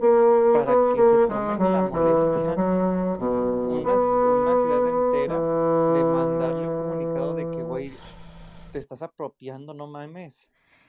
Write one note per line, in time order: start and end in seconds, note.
0.00 0.64 A#3
0.65 0.95 B3
0.95 1.27 A#3
1.28 1.58 G#3
1.58 1.89 F#3
1.93 2.55 E3
2.55 3.17 F#3
3.17 3.81 B2
3.83 5.26 B3
5.26 7.82 E3